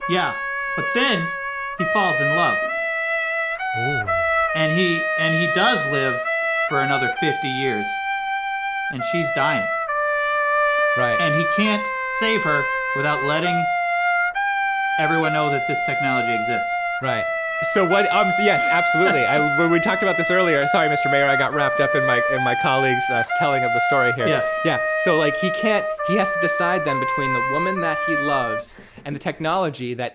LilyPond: \new Staff \with { instrumentName = "trumpet" } { \time 4/4 \tempo 4 = 67 cis''2 dis''4 e''4 | fis''8 e''8 dis''2 e''8 fis''8 | g''2 e''4 d''4~ | d''4 c''2 f''4 |
g''4 f''2 e''4 | f''2 e''4 f''4 | d''4 g''4 f''4 dis''4~ | dis''4 d''4 c''4 d''4 | }